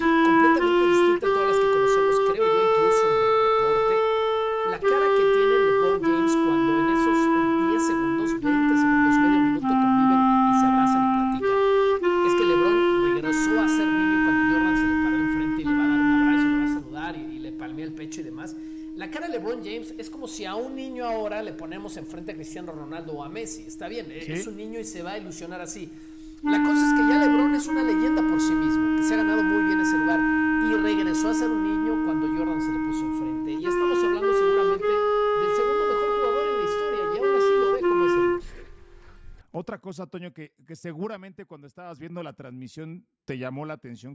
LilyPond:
\new Staff \with { instrumentName = "clarinet" } { \time 4/4 \tempo 4 = 50 e'8 f'8 g'4 a'2 | g'4 e'2 d'4 | c'4. g'8 f'4 dis'4~ | dis'4 d'4 dis'2~ |
dis'1~ | dis'2 d'4 dis'4~ | dis'1 | f'8 g'8 gis'2 g'8 f'8 | }